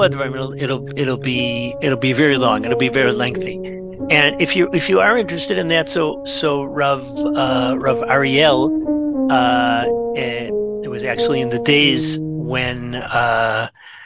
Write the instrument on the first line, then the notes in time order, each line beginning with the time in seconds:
tuba
0.00 C#3
1.33 C#4
2.31 C4
2.65 A#3
2.96 G#3
3.32 F#3
3.99 C#4
7.15 D4
7.46 C4
7.85 A#3
8.47 D#4
8.85 D4
9.12 C4
9.82 A#3
10.45 G#3
11.15 A#3
11.79 D#3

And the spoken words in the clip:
it'll, it'll be it'll be very long. It'll be very lengthy. And if you if you are interested in that, so so Rav uh, Rav Ariel, uh, it, it was actually in the days when uh,